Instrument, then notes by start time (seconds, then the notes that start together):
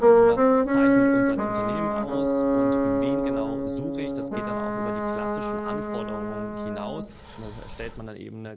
bassoon
0.00 A#3
0.35 C4
0.65 C#4
1.37 G#3
2.06 C#3
4.30 G#3